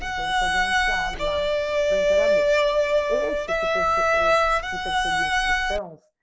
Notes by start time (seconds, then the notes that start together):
0.00 F#5
1.19 D5
3.47 E5
4.62 F#5